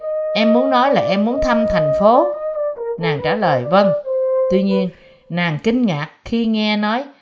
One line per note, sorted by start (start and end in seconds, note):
0.00 0.84 D#5
0.84 1.27 D5
1.27 2.12 D#5
2.12 2.33 D5
2.33 2.54 D#5
2.54 2.76 D5
2.77 2.98 A#4
3.00 3.18 A4
3.18 3.39 B4
3.41 3.62 C5
3.63 4.04 D5
4.04 4.67 C5
4.67 4.89 B4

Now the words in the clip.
em muốn nói là em muốn thăm thành phố. Nàng trả lời vâng. Tuy nhiên, nàng kinh ngạc khi nghe nói